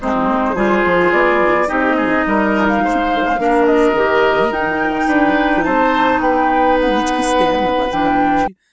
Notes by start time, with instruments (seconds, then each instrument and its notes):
0.00 bassoon G#3, clarinet C4, oboe D#4, flute C5
0.55 bassoon G3, clarinet F4, oboe G#4
0.84 bassoon F3
1.11 bassoon B3, flute D5
1.66 bassoon C4, clarinet D#4, oboe G4, flute D#5
1.96 oboe G#4
2.26 bassoon G3, oboe A#4
2.68 flute F5
2.82 bassoon G#3, oboe C5
3.38 bassoon A#3, clarinet D4, oboe A#4
3.66 flute D#5
3.92 bassoon D#3, clarinet G4
4.49 bassoon D#4, clarinet D#4, flute G5
5.07 bassoon D4, oboe B4
5.63 bassoon C4, oboe C5, flute A5
6.19 bassoon B3, oboe B4, flute G5
6.80 flute F#5
7.91 bassoon E3, clarinet D4, flute G5